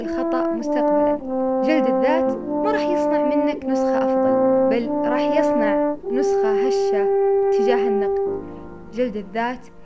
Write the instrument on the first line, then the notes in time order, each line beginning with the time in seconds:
horn
0.00 E4
0.58 D4
1.18 C4
2.39 D4
3.59 C4
4.79 D4
6.03 G4